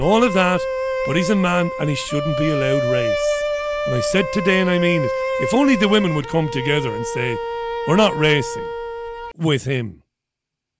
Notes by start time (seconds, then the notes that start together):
0.01 C5
2.08 D5
4.14 C5
6.22 A#4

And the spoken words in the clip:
all of that, but he's a man and he shouldn't be allowed race. And I said today, and I mean it, if only the women would come together and say, we're not racing with him.